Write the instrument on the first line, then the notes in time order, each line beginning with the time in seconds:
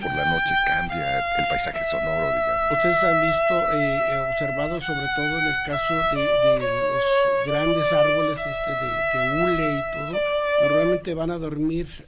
violin
0.00 G5
0.89 F5
1.74 E5
4.80 F#5
5.72 E5
6.15 D5
6.60 C#5
7.47 D5
8.36 E5
10.13 D5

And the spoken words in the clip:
Por la noche cambia el paisaje sonoro, digamos. Ustedes han visto, eh, observado sobre todo en el caso de, de los grandes árboles este de, de hule y todo, normalmente van a dormir